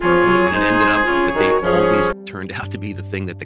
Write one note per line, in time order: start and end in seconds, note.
0.00 0.26 F3
0.00 0.51 F4
0.00 1.61 G#4
0.00 0.54 C#5
0.26 0.51 F#3
0.51 1.05 G#3
0.51 1.03 D#4
0.51 1.06 C5
1.03 1.33 C#3
1.03 1.30 F4
1.03 2.13 C#5
1.34 1.60 D#3
1.34 1.60 F#4
1.61 2.13 F3
1.61 2.13 C#4
1.61 2.13 G#4